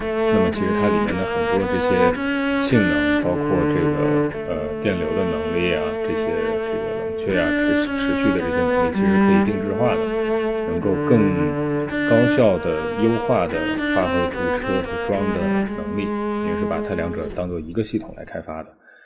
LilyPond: \new Staff \with { instrumentName = "cello" } { \time 4/4 \tempo 4 = 111 a4 gis4 ais4 b4 | cis'4 d'4 d2 | a1~ | a4. d'4 cis'4 b8~ |
b8 g4 a2~ a8 | d2 d'4 ais4~ | ais4 dis'8 d'8 c'8 b8 c'8 ais8 | gis8 g8 gis2. | }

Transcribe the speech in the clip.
那么其实它里面的很多这些性能，包括这个呃电流的能力啊，这些这个冷却啊持持续的这些能力，其实可以定制化的，能够更高效的、优化的发挥出车和桩的能力，因为是把它两者当做一个系统来开发的。